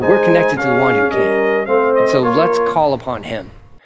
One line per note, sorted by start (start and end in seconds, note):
0.00 0.56 G#3
0.00 0.56 D#4
0.00 0.56 C5
0.00 0.56 G#5
0.56 1.11 C#4
0.56 1.66 C#4
0.56 1.13 G#4
0.56 1.11 F5
1.11 1.67 G3
1.11 1.67 A#4
1.11 1.66 D#5
1.66 2.22 A3
1.66 2.21 C4
1.66 2.22 C5
1.66 1.93 F5
1.95 2.22 D#5
2.22 2.77 A#3
2.22 2.78 F4
2.22 2.78 A#4
2.22 2.78 C#5